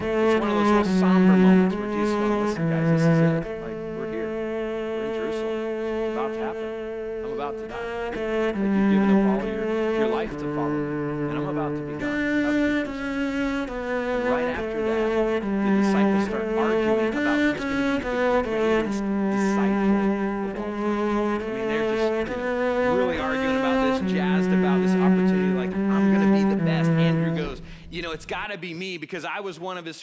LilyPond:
\new Staff \with { instrumentName = "cello" } { \time 4/4 \tempo 4 = 70 a8 gis8 fis4 gis4 e4 | a1~ | a4 ais8 a8 g4 a4 | d2 d'4 cis'4 |
b4 a4 g4 a4 | d'8 cis'8 b8 a8 g2 | gis4 a4 b4 c'4 | fis2 g4 e4 | }